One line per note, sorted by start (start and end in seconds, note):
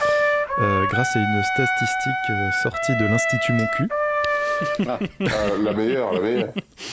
0.00 0.46 D5
0.49 0.92 C#5
0.92 2.73 F#5
2.73 3.87 E5
3.90 4.81 D5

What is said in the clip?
Euh, grâce à une statistique euh, sortie de l'Institut Mon Cul, Ah, la meilleure, la meilleure.